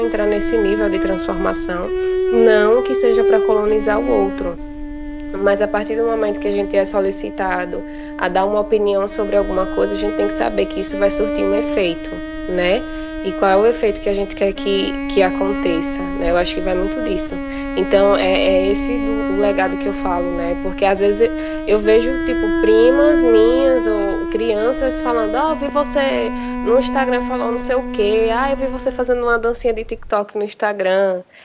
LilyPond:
\new Staff \with { instrumentName = "viola" } { \time 4/4 \tempo 4 = 66 e'2 fis'4 g'4 | cis'4 d'2.~ | d'2 dis'2 | d'4 dis'2. |
cis'2 dis'4 cis'4~ | cis'2. dis'4 | e'2. dis'4 | b1 | }